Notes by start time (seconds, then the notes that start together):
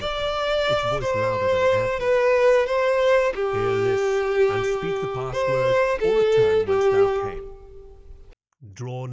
0.00 D5
1.00 C5
1.99 B4
2.66 C5
3.35 G4
5.32 C5
6.00 A4
6.66 G4